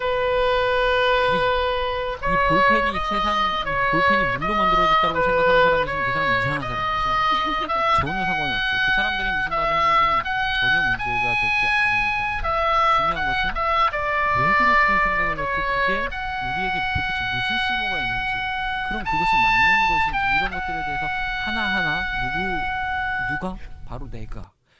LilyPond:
\new Staff \with { instrumentName = "oboe" } { \time 4/4 \tempo 4 = 82 b'2. cis''4 | dis''4 cis''4 dis''4 b'4 | cis''4 dis''4. e''8 fis''4~ | fis''4 e''4 fis''4 gis''4~ |
gis''4 e''4 fis''8 e''8 d''4~ | d''4 cis''4 fis''2~ | fis''2 a''4. g''8 | fis''1 | }